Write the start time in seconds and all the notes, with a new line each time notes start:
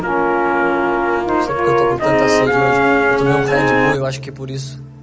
0.00 A#3 C#4 F4 A#4
1.24 D#4 C5
1.46 A#4 C#5
1.53 F4
1.99 C4 D#4 G#4 D#5
2.46 C#4 F5
3.24 F#5
3.47 C4 D#4 G#5